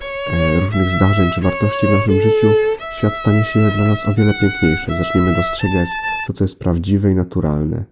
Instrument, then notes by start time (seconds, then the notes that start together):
violin
0.01 C#5
0.71 E5
1.42 C#5
2.07 A4
2.79 E5
4.17 F#5
4.88 E5
5.58 A5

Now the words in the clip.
e, różnych zdarzeń czy wartości w naszym życiu, świat stanie się dla nas o wiele piękniejszy. Zaczniemy dostrzegać to, co jest prawdziwe i naturalne.